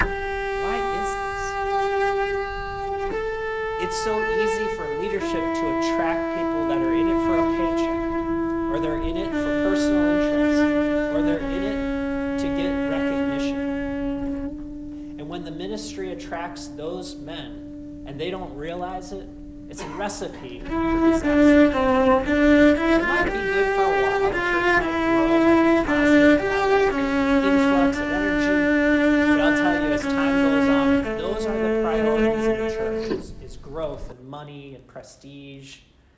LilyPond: \new Staff \with { instrumentName = "cello" } { \time 4/4 \tempo 4 = 58 g'2. a'4~ | a'4 e'2.~ | e'4 d'2 cis'4~ | cis'2 d'2~ |
d'1 | e'8 d'8 c'8 d'8 e'16 f'16 g'4 f'8 | e'4 d'8 g'8 cis'4 d'4~ | d'4 cis'4 a2 | }